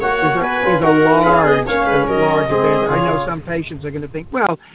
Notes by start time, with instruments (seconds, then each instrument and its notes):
0.00 tuba A#3, trombone F#4, viola C#5, clarinet F#5
0.39 tuba B3, viola B4, clarinet G#5
0.62 tuba C#4, trombone F4
0.82 tuba D#4, trombone F#4, viola A#4, clarinet F#5
1.22 tuba C#4, trombone G#4, viola B4, clarinet F5
1.34 viola G#4
1.44 tuba B3, clarinet D#5
1.66 tuba A#3, trombone C#4, viola C#5, clarinet F5
1.84 tuba G#3, viola B4
2.06 tuba F#3, viola A#4, clarinet D#5
2.48 tuba G#3, trombone C4, viola G#4
2.87 tuba C#3, trombone F4, clarinet C#5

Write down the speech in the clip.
is a is a large a large advantage. I know some patients are going to think, well,